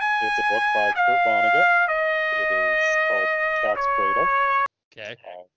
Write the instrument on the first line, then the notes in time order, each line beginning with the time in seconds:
trumpet
0.00 G#5
0.95 F5
1.87 D#5
3.75 C#5